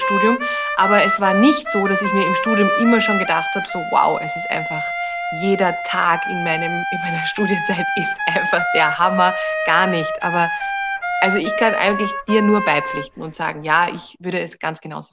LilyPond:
\new Staff \with { instrumentName = "trumpet" } { \time 4/4 \tempo 4 = 147 c''4 d''4 e''4 d''4 | e''8 d''8 c''4 d''4 e''4 | g''4 f''2.~ | f''2. g''4~ |
g''2 gis''4 g''4 | gis''4 f''4 dis''2~ | dis''4 gis''4 g''4 f''4 | dis''4 cis''4 c''2 | }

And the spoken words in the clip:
Studium. Aber es war nicht so, dass ich mir im Studium immer schon gedacht habe, so wow, es ist einfach jeder Tag in meinem, in meiner Studienzeit ist einfach der Hammer, gar nicht. Aber also ich kann eigentlich dir nur beipflichten und sagen, ja, ich würde es ganz genauso